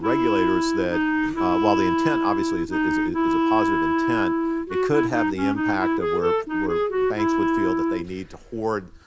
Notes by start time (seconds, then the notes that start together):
0.00 E4
0.88 D#4
1.33 E4
2.67 D#4
3.11 E4
4.67 F#4
4.89 E4
5.09 D#4
5.34 C#4
5.54 D#4
5.77 E4
5.99 G#4
6.20 A4
6.46 D#4
6.67 G#4
6.89 F#4
7.14 E4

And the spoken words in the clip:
regulators that uh, while the intent obviously is a, is, is a positive intent, it could have the impact of where where banks would feel that they need to hoard